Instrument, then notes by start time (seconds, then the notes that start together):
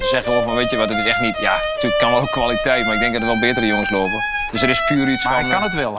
violin
0.00 C5
0.24 D5
0.47 D#5
0.90 F5
1.34 D#5
1.77 D5
2.23 D#5
2.69 F5
3.17 G5
4.04 G#5
4.54 E5
4.95 F#5